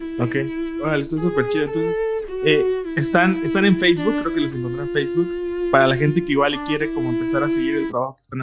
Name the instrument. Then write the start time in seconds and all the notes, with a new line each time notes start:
viola
0.00 E4
1.17 G#4
1.67 A4
2.28 F#4
2.84 E4
3.96 D4
4.26 E4
4.51 F4
6.51 D4
6.79 E4